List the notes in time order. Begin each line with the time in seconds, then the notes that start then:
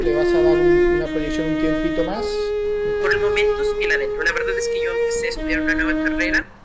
0.01 F4
1.04 D#4
2.14 G#4
4.30 A#4
5.36 D#4